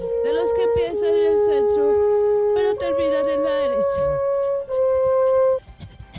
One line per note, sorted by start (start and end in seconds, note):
0.00 0.89 A#4
0.89 2.77 G#4
2.77 4.64 C#5
4.67 5.59 C5